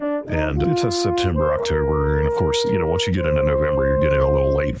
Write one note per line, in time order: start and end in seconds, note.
0.00 0.26 D4
0.27 0.53 D#4
0.56 1.34 F4
1.34 1.57 C5
1.57 3.16 A#4
3.16 4.76 C5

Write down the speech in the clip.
And it's a September, October. And of course, you know, once you get into November, you're getting a little late,